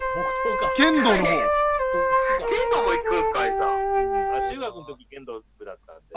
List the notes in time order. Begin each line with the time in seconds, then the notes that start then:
0.00 C5
1.21 D5
1.79 C5
2.41 A#4
3.03 A4
3.34 G4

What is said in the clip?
木刀か。剣道の方そっちか。剣道も行くんすか、あいさん？うん、あ中学の時剣道部だったんで。